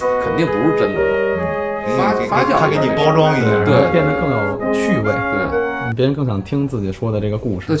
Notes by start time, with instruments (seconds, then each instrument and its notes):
0.00 tuba B3, trombone F#4, horn B4, trumpet D#5
0.24 tuba A#3
0.46 tuba G#3, trombone G#4
0.93 tuba G3, trombone A#4, horn C#5
1.37 tuba G#3, trombone G#4
1.82 horn C5
2.04 trombone F#4
2.28 tuba C#3, trombone F4, horn G#4, trumpet C#5
2.73 tuba C4, trombone D#4, trumpet D#5
2.98 tuba A#3, trombone C#4
3.20 tuba C4, trombone D#4, trumpet F#5
3.42 tuba G#3, trombone C4
3.65 tuba C#4, trombone C#4, trumpet F5
4.58 trombone G#3, tuba C4, trumpet D#5
5.03 tuba C#4, trombone C#4, trumpet F5
5.50 tuba A#3, horn A#4, trumpet F#5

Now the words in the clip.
肯定不是真的嘛。嗯，给你发给发酵给他给你包装一下，对变得更有趣味，对，让别人更想听自己说的这个故事那事。